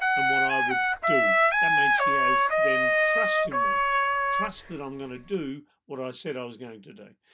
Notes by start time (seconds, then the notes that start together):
0.00 F#5
0.49 G#5
0.70 F#5
1.02 E5
1.51 G#5
1.98 C#5
2.50 D#5
3.51 C#5